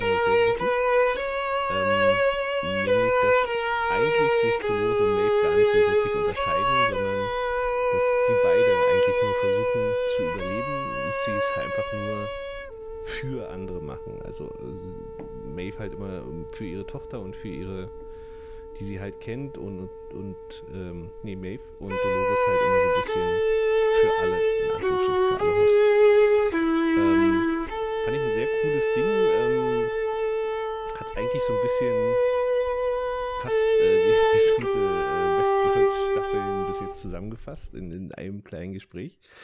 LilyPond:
\new Staff \with { instrumentName = "violin" } { \time 4/4 \tempo 4 = 52 ais'8 b'8 cis''4. b'8 ais'4 | gis'4. cis''8 b'2~ | b'4 cis''2 a'4~ | a'1~ |
a'2. b'4 | a'4. fis'8 gis'4 e'4 | a'2. b'4~ | b'4 a'4 g'2 | }